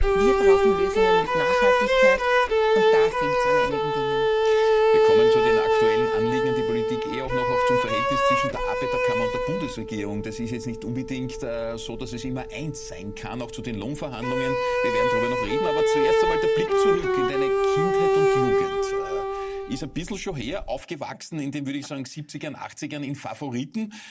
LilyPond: \new Staff \with { instrumentName = "violin" } { \time 4/4 \tempo 4 = 97 g'4. a'8 b'4 c''8 b'8 | a'4 b'4 a'2~ | a'2.~ a'8. b'16~ | b'8. cis''4 b'2 a'16~ |
a'1~ | a'2. b'4~ | b'4 a'2 g'8 fis'8 | g'1 | }